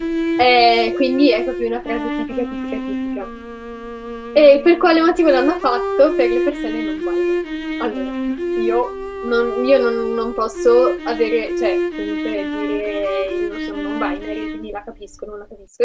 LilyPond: \new Staff \with { instrumentName = "viola" } { \time 4/4 \tempo 4 = 131 e'4 f'2. | d'4 c'2 ais4~ | ais2.~ ais16 f'8.~ | f'16 g'4 f'4 dis'4 f'8.~ |
f'16 dis'4 c'4 f'4 g'8.~ | g'2. f'4 | dis'4 f'4 dis'4 d'4 | dis'8 g'8 f'8 dis'8 d'4 dis'4 | }